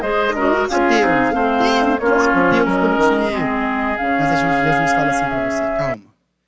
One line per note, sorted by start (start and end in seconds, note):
0.00 0.68 G#3
0.00 0.34 G#4
0.00 0.34 C5
0.00 0.66 D#5
0.35 0.70 F#4
0.35 0.68 A#4
0.68 1.00 C#4
0.68 0.99 F4
0.68 1.34 G#4
0.68 1.98 F5
0.99 1.33 C4
0.99 1.32 D#4
1.33 1.99 A3
1.33 1.99 C4
1.33 2.00 C5
1.98 2.32 A#3
1.98 3.30 C#4
1.98 2.65 F4
1.98 2.64 C#5
2.33 2.66 F3
2.65 2.96 F#3
2.65 3.30 A#4
2.65 3.97 D#5
2.96 3.29 D#3
3.30 3.96 G#3
3.30 3.96 C4
3.30 5.94 G#4
3.97 5.94 C#3
3.97 5.94 C#4
3.97 5.29 F5
5.29 5.94 E5